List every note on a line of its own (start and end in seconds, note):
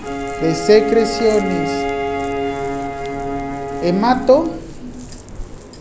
0.00 4.57 C#4
0.00 2.30 C#4
0.00 4.53 G#4
0.00 4.57 F5
2.30 4.56 C#3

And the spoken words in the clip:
de secreciones. Hemato.